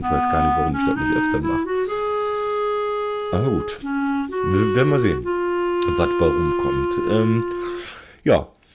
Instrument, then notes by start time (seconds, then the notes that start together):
clarinet
0.02 B3
0.72 C#4
0.95 D#4
1.41 E4
1.65 F#4
1.86 G#4
3.82 C#4
4.28 F#4
5.22 F4